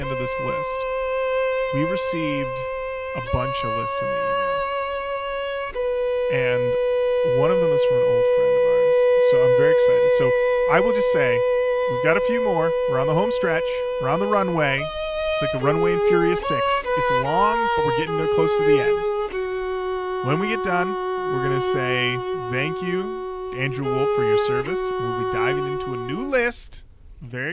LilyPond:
\new Staff \with { instrumentName = "violin" } { \time 4/4 \tempo 4 = 73 c''1 | cis''2. b'4~ | b'1~ | b'1~ |
b'2 dis''4 gis'4 | cis''8 b'8 ais'4 gis'4. fis'8~ | fis'1~ | fis'4 gis'4 fis'2 | }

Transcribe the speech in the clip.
end of this list. We received a bunch of lists in the email. And one of them is from an old friend of ours. So I'm very excited. So I will just say, we've got a few more. We're on the home stretch, we're on the runway. It's like the runway in Furious 6. It's long, but we're getting no- close to the end. When we get done, we're going to say thank you, Andrew Wolfe, for your service. We'll be diving into a new list. Very